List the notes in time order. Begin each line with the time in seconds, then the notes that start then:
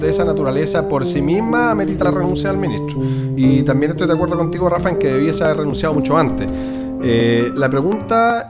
0.00 G3
0.99 F3
1.45 D#3
1.98 D3
2.94 C3
3.45 D3
3.95 D#3
4.43 F3
4.92 G3
5.90 C4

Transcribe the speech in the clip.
de esa naturaleza por sí misma amerita la renuncia del ministro. Y también estoy de acuerdo contigo, Rafa, en que debiese haber renunciado mucho antes. Eh, la pregunta